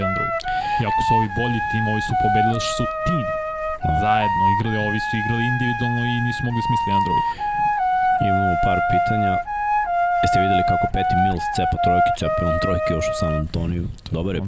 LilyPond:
\new Staff \with { instrumentName = "flute" } { \time 4/4 \tempo 4 = 143 e''4 fis''8 gis''8 a''4 gis''4~ | gis''4 fis''4 dis''2~ | dis''4 fis''4 ais''4 gis''4~ | gis''2.~ gis''8 ais''8~ |
ais''4. gis''4 fis''4 f''8~ | f''2~ f''8 gis''4 f''8~ | f''2 fis''4 gis''8 fis''8 | f''4 dis''2. | }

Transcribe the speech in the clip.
jedan drug. I ako su ovi bolji tim, ovi su pobedili što su tim. A. Zajedno igrali, ovi su igrali individualno i nisu mogli smisliti jedan drug. Imamo par pitanja. Jeste videli kako Peti Mills cepa trojke, cepa on trojke još u San Antoniju. Dobar je